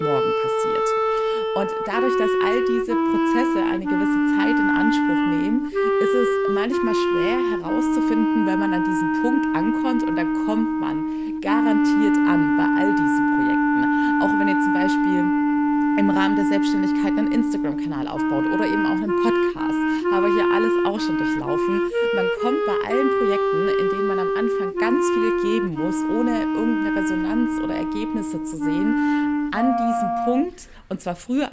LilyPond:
\new Staff \with { instrumentName = "clarinet" } { \time 4/4 \tempo 4 = 63 a'2 fis'4 e'4 | d'2 g'4 f'4 | dis'1 | d'1~ |
d'2. dis'4 | f'8 dis'8 f'4 dis'8 f'8 ais'8 gis'8 | g'2 f'4 dis'4~ | dis'2 d'4 ais4 | }